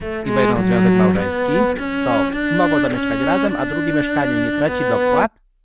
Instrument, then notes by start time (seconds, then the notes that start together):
cello
0.01 A3
0.26 G#3
0.57 F#3
1.17 B3
1.78 C#4
2.32 D4
2.93 C#4
3.49 D4
4.67 B3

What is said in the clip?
i wejdą w związek małżeński, to mogą zamieszkać razem, a drugie mieszkanie nie traci dopłat,